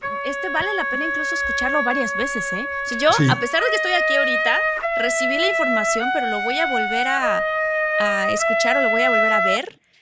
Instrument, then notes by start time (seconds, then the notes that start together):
trumpet
0.02 C#5
3.58 D#5
4.82 E5
5.99 F#5
7.21 D#5
8.39 E5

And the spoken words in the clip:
este vale la pena incluso escucharlo varias veces, ¿eh? O sea, yo, Sí. a pesar de que estoy aquí ahorita, recibí la información, pero lo voy a volver a, a escuchar o lo voy a volver a ver